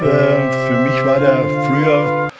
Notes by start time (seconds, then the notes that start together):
0.00 C3 G4 C5 E5
1.16 D3 F4 F5
1.74 B4